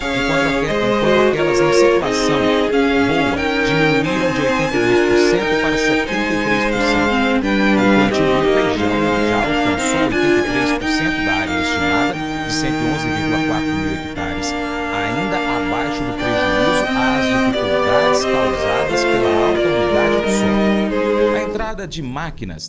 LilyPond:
<<
  \new Staff \with { instrumentName = "violin" } { \time 4/4 \tempo 4 = 89 f''4 dis''4 cis''4 dis''4 | f''4 g''4 gis''2 | g''4 gis''4 f''4 g''8 f''8 | dis''4 f''2 gis''4 |
g''4 f''4 g''2~ | g''4 f''2. | g''2 d''4 dis''4 | f''8 dis''8 d''4 dis''4 c''4 | }
  \new Staff \with { instrumentName = "violin" } { \time 4/4 cis''4 c''4 ais'4 gis'4~ | gis'4 ais'4 c''4 ais'4~ | ais'4 c''2 b'4 | g'4 c''4 ais'2~ |
ais'1~ | ais'1 | d''4 dis''4 d''4 c''4~ | c''4 ais'2 gis'4 | }
  \new Staff \with { instrumentName = "viola" } { \time 4/4 gis'4. fis'8 f'4 dis'4 | cis'4 dis'2 f'4 | dis'2 d'8 c'8 d'4 | dis'2 d'8 dis'8 f'8 d'8 |
dis'4. d'8 dis'2~ | dis'4 d'2.~ | d'4 c'4 g'2 | f'2 dis'2 | }
  \new Staff \with { instrumentName = "cello" } { \time 4/4 cis'4 gis4 ais4 c'4 | cis'2 c'4 d'4 | dis'4 gis2 g4 | c'8 ais8 gis4 ais8 c'8 d'8 ais8 |
dis'4 ais4 dis2~ | dis4 ais2. | b4 c'4 b4 c'8 ais8 | a4 ais8 gis8 g4 gis4 | }
>>